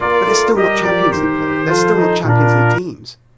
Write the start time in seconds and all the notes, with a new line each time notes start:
0.00 A#3 F4 A#4 D5
0.26 A3
0.55 G3 G4 D#5
0.84 F3 D5
1.11 D#3 C5
1.67 F3 F4 A4
1.96 D#4
2.23 A#2 D4 F4 A#4